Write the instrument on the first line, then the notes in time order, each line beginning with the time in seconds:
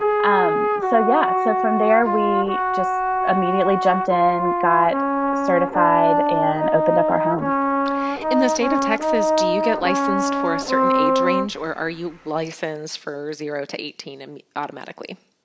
trombone
0.00 G#4
0.81 F#4
2.05 F4
2.47 F#4
4.09 F4
4.89 C#4
5.73 D4
6.55 D#4
7.37 C#4
8.20 D#4
8.59 C#4
8.99 D#4
9.83 C#4
10.66 C4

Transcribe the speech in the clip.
um, so yeah, so from there we just immediately jumped in, got certified, and opened up our home. In the state of Texas, do you get licensed for a certain age range or are you licensed for 0 to 18 automatically?